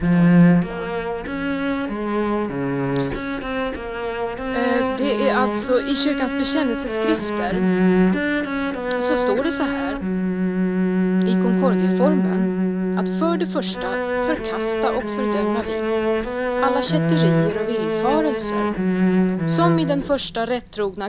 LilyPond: \new Staff \with { instrumentName = "cello" } { \time 4/4 \tempo 4 = 96 f4 ais4 cis'4 gis4 | cis4 cis'8 c'8 ais4 c'4 | gis4 cis'2 a8 gis8 | fis4 d'8 cis'8 b4 cis'4 |
fis1~ | fis2 b4 a4 | gis4 a4 b4 e4 | a4. gis8 fis4 e4 | }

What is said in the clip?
mig några exemplar. Eh, det är alltså i kyrkans bekännelseskrifter så står det så här i Concordieformen att för det första förkasta och fördöma vi alla kätterier och villfarelser som i den första rättrogna